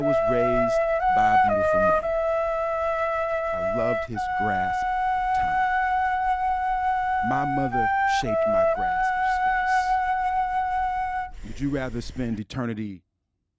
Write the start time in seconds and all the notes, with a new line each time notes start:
0.00 E5
1.00 F#5
1.48 D#5
2.01 E5
4.13 F#5
7.71 G5
8.24 E5
8.74 F#5